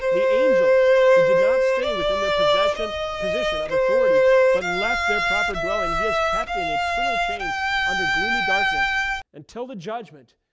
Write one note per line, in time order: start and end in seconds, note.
0.00 1.82 C5
1.82 2.74 D5
2.76 3.68 D#5
3.69 4.61 C5
4.61 5.53 F5
5.53 6.46 E5
6.47 7.38 F5
7.38 9.22 G5